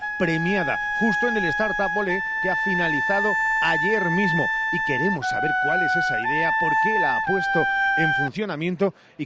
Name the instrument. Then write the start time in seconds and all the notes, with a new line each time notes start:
clarinet
0.00 G#5
2.06 A5
5.21 F#5
6.23 A5
7.26 G5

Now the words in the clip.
premiada justo en el Startup Olé que ha finalizado ayer mismo. Y queremos saber cuál es esa idea, por qué la ha puesto en funcionamiento y